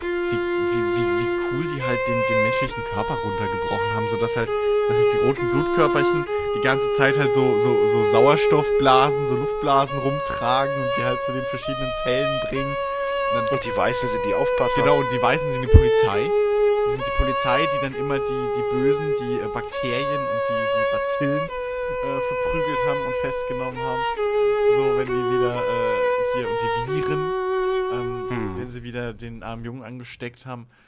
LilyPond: \new Staff \with { instrumentName = "violin" } { \time 4/4 \tempo 4 = 67 f'2 c''4 ais'4~ | ais'4 gis'4 f'4 gis'4~ | gis'2. cis''4~ | cis''4 dis''4 cis''4~ cis''16 b'8.~ |
b'4. a'8 gis'4 cis''4 | gis'2 cis''2 | b'2~ b'8 ais'8 gis'4 | fis'8 b'4 ais'8 fis'2 | }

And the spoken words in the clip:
wie, wie, wie, wie cool die halt den, den menschlichen Körper runtergebrochen haben, so dass halt, dass halt die roten Blutkörperchen die ganze Zeit halt so, so, so Sauerstoffblasen, so Luftblasen rumtragen und die halt zu den verschiedenen Zellen bringen. Und, dann, und die Weißen sind die Aufpasser. Genau, und die Weißen sind die Polizei. Die sind die Polizei, die dann immer die, die Bösen, die äh, Bakterien und die, die Bazillen äh, verprügelt haben und festgenommen haben. So, wenn die wieder äh, hier und die Viren, ähm, hm. wenn sie wieder den armen Jungen angesteckt haben